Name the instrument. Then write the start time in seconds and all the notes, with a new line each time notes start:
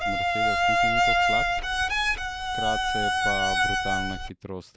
violin
0.00 F5
1.63 F#5
1.89 G#5
2.17 F#5